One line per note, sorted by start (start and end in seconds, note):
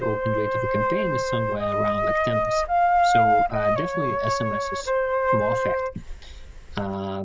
0.00 1.57 C5
1.57 2.66 D#5
2.67 3.48 F5
3.51 3.75 D#5
3.75 4.83 C#5
4.86 5.94 C5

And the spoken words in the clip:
open rate of a campaign is somewhere around like 10%. So uh, definitely SMS is more effective. Uh,